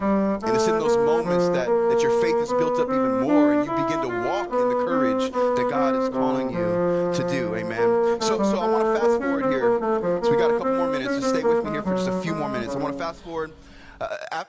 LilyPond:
\new Staff \with { instrumentName = "bassoon" } { \time 4/4 \tempo 4 = 147 g4 a4 ais4 f4 | ais2 b4 c'4 | d'4 e'4 f'4 b4 | c'4 b4 c'4 c4 |
f2. ais4 | a8 g8 a4 ais8 cis'8 c'8 ais8 | a8 f8 ais4 c'4 cis'8 c'8 | ais8 gis8 fis4 gis4 cis4 | }